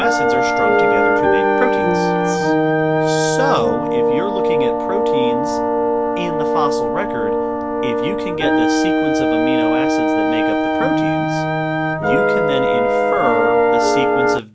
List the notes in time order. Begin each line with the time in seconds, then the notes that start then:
0.00 A#3 D4 A#4 F5
0.61 G#3
1.22 G3 G5
1.82 F3
2.39 D#3 D#4
3.59 A#3 D4 F5
8.39 D#4 G5
10.80 D#3
12.01 G#3 B4 F5
13.19 A#3 D4 A#4
13.81 G#4